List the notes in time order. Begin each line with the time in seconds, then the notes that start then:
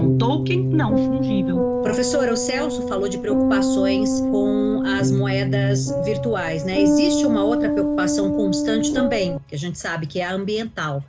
0.00 C3
0.89 C4
1.54 B3
3.28 C4
5.00 C3
5.86 C#4
6.74 D4
8.94 C#4